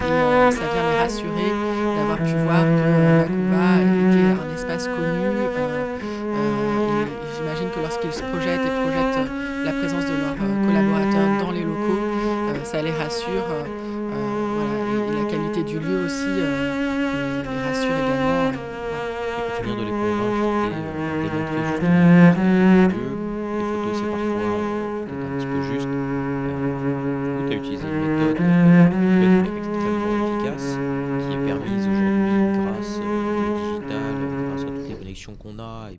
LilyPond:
\new Staff \with { instrumentName = "cello" } { \time 4/4 \tempo 4 = 55 b8 ais8 gis4 e4 fis4 | b4. gis4 ais4 c'8~ | c'8 cis'4 g4 gis4 ais8~ | ais8 gis2 cis'4. |
c'4 ais4 gis4 dis4 | f8 fis8 gis2 cis4~ | cis4. dis8 f8 fis8 gis4 | cis4 g4 gis4 cis4 | }